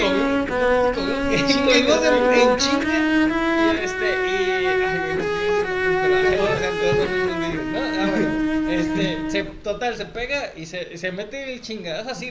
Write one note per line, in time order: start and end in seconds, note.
0.00 0.47 C#4
0.49 0.94 B3
0.94 1.87 C#4
1.90 2.59 B3
2.59 2.82 C#4
2.83 3.29 D#4
3.29 3.76 E4
3.77 5.18 F#4
5.19 5.63 G#4
5.63 6.34 F#4
6.34 6.46 G#4
6.46 6.57 A4
6.57 7.04 G#4
7.05 7.28 F#4
7.28 7.51 E4
7.55 9.42 D#4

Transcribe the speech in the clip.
Comi- no sé si comimos en chinga comimos en chinga. Y este, y. Ay, güey, no quiero decir nombres, pero. Ay, No, santo. no, no, no, no digas. No, ah, bueno, este, se, total, se pega y se, se mete el chingadazo así